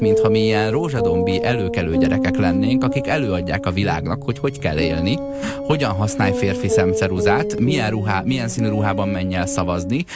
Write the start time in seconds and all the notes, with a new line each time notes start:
0.00 A3
0.96 A#3
1.92 C4
2.86 C#4
3.81 C#3
4.78 C#4
6.20 B3
6.67 A3
7.16 G#3
7.65 F#3
8.56 C#4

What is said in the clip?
mintha mi ilyen rózsadombi előkelő gyerekek lennénk, akik előadják a világnak, hogy hogy kell élni, hogyan használj férfi szemceruzát, milyen, ruhá, milyen színű ruhában menj el szavazni,